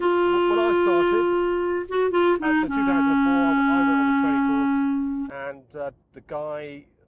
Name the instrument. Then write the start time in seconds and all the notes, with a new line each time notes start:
clarinet
0.00 F4
1.88 F#4
2.10 F4
2.39 D#4
2.66 C#4